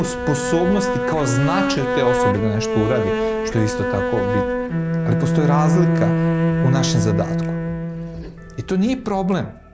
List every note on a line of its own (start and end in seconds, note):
0.00 1.18 B3
1.19 1.78 C#4
1.78 2.35 B3
2.35 3.52 A3
3.53 4.69 B3
4.69 8.22 E3